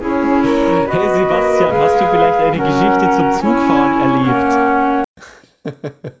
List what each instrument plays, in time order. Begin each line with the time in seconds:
0.00 double bass C#4, clarinet E4, flute G#4 C#5
0.44 flute A#4
0.86 double bass B3, clarinet F#4, flute B4 D#5
1.28 double bass A#3
1.69 double bass G#3, clarinet G#4, flute F5
2.55 double bass F#3, clarinet C#4, flute A#4 F#5
3.39 double bass C#4, clarinet E4, flute C#5 G#5
4.23 double bass A#3, clarinet C#4, flute F#5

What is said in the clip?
Hey Sebastian, hast du vielleicht eine Geschichte zum Zugfahren erlebt?